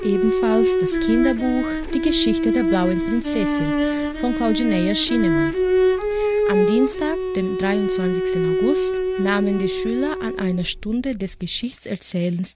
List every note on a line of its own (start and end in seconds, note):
0.00 0.91 F#4
0.91 1.37 E4
1.37 1.83 D#4
1.90 3.23 E4
3.23 4.14 D4
4.14 5.06 D#4
5.08 5.53 E4
5.53 5.97 F#4
5.97 6.90 G#4
6.94 10.63 F#4